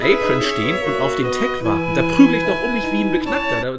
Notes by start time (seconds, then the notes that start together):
0.00 E4 G#4 B4 E5
0.21 D#4
0.40 C#4 C#5
0.62 B3
0.81 A#3 F#4
1.22 B3 B4 D#5
1.60 E3 E4 G#5
2.44 E4
2.83 D#4
3.25 C#4 C#5 A5